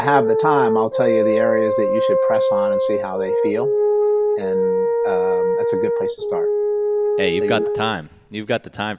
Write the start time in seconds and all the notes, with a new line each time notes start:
0.00 A4
0.91 C5
3.12 A#4
3.53 G#4
4.40 A#4
6.18 G#4